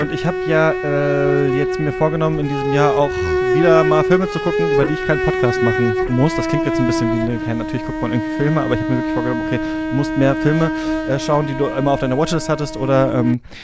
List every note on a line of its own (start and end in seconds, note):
0.00 2.41 F#4
2.42 3.01 G#4
3.01 4.21 F#4
4.21 4.81 G#4
4.85 6.06 F#4
6.08 7.29 E4
7.29 13.34 D#4